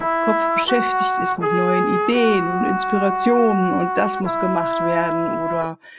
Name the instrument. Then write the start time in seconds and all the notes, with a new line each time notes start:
trombone
0.00 E4
0.67 F#4
1.41 G#4
2.12 F#4
4.24 E4